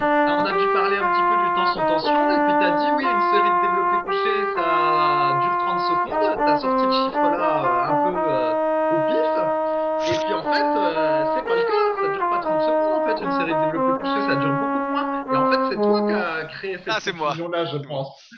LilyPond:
\new Staff \with { instrumentName = "trombone" } { \time 4/4 \tempo 4 = 118 d'4 g'4 f'4. dis'8 | d'2 f'2 | g'4 f'2. | dis'8 d'8 c'4 d'8 dis'8 f'8 d'8 |
dis'1~ | dis'8 d'4 dis'4 ais'8 gis'8 g'8 | f'8 dis'4. cis'8 dis'8 c'8 cis'8~ | cis'2 c'4 gis4 | }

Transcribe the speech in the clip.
on a dû parler un petit peu du temps sans tension et puis tu as dit, oui, une série de développés couchés, ça dure 30 secondes. Tu as sorti le chiffre-là euh, un peu euh, au pif. Et puis en fait, euh, c'est pas le cas. Ça dure pas 30 secondes en fait. Une série de développés couchés, ça dure beaucoup moins. Et en fait, c'est toi qui as créé cette ah, confusion-là, je pense.